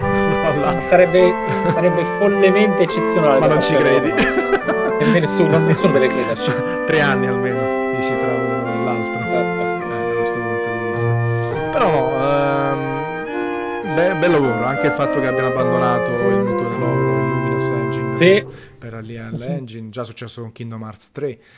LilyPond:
<<
  \new Staff \with { instrumentName = "trumpet" } { \time 4/4 \tempo 4 = 104 d''4 e''2 d''4~ | d''4 c''4 d''4 e''4 | d''8 c''8 b'4 c''4 d''4~ | d''4 e''2 f''4~ |
f''4 d''2. | g''2. gis''4 | g''4 f''4 dis''4 d''4~ | d''8 c''2.~ c''8 | }
  \new Staff \with { instrumentName = "horn" } { \time 4/4 b'4 c''2. | b'4 a'4 g'2 | a'4 g'4 fis'8 e'8 d'4 | g'2. f'4 |
a'4 ais'2.~ | ais'1~ | ais'4 c''8 d''4 c''4. | b'4 g'2. | }
  \new Staff \with { instrumentName = "saxophone" } { \time 4/4 g'2 a'2 | g'4 e'4 d'4 c'8 b8 | a4 d'4 c'4 b4~ | b4 c'2. |
f'1 | dis'2. f'4 | dis'4. d'8 dis'8 g'8 gis'4 | g'8 f'8 e'2. | }
  \new Staff \with { instrumentName = "double bass" } { \time 4/4 g4 c'8 b8 a8 g8 f4 | g4 a4 b4 c'4 | fis4 g4 a4 b4 | g4 c'4 ais4 a4 |
f4 ais2 ais,4 | dis2 dis'4 d'4 | dis'4 a8 b8 c'4 f4 | g4 c2. | }
>>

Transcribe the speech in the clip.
uno all'anno. Sarebbe, sarebbe follemente eccezionale. ma non ci credi. Loro, nessuno, nessuno, deve crederci. Tre anni almeno, dici, tra uno e l'altro. Esatto. Eh, da questo punto di vista. Però no... Um Be- bel lavoro, anche il fatto che abbiano abbandonato il motore loro, il Luminous Engine sì. per, per Alien. Engine, già successo con Kingdom Hearts 3.